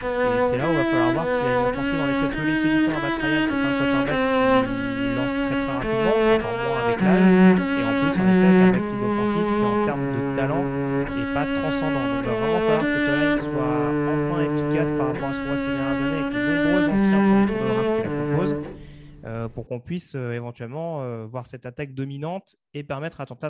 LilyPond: \new Staff \with { instrumentName = "cello" } { \time 4/4 \tempo 4 = 103 b4 e'4 b4 cis'4 | dis'4 e'8 dis'8 cis'4 c'4 | cis'2 a4 ais4 | fis4 cis'4 fis4 gis4~ |
gis4 cis2 cis'4~ | cis'4 a4 d'4 d4~ | d2 cis'2 | d'4 g4 a4 d4 | }